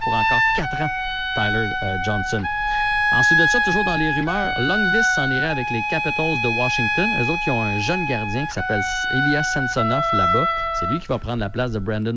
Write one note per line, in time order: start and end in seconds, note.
0.00 0.61 A5
0.62 2.43 F#5
2.43 4.26 G#5
4.26 5.48 F#5
5.48 8.54 G#5
8.56 9.76 F#5
9.76 10.99 E5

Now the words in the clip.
pour encore 4 ans, Tyler euh, Johnson. Ensuite de ça, toujours dans les rumeurs, Longvis s'en irait avec les Capitals de Washington. Eux autres, ils ont un jeune gardien qui s'appelle Ilya Samsonov là-bas. C'est lui qui va prendre la place de Brandon